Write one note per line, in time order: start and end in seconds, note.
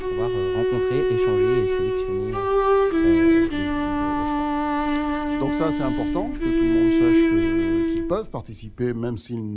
0.00 2.32 F#4
2.32 2.91 G4
2.91 3.49 E4
3.50 6.40 D4
6.40 8.15 E4